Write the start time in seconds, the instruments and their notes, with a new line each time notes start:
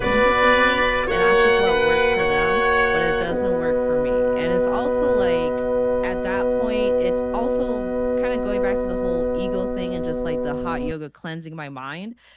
0.00 tuba B3, trombone F#4, oboe B4 D5
1.07 tuba A#3, oboe C#5 F#5
1.65 oboe B4
2.17 oboe C#5
3.25 tuba B3, oboe B4 D#5